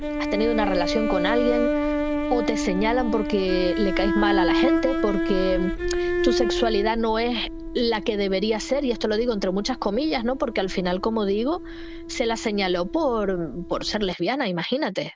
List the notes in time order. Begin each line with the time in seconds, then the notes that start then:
0.00 D4
3.46 E4
5.77 F4
6.92 E4